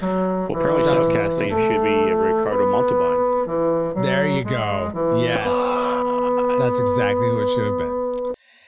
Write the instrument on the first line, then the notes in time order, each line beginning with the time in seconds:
bassoon
0.00 F#3
0.52 E3
1.49 A3
2.49 B3
3.46 E3
3.94 F#3
4.44 G#3
4.93 E3
5.41 B3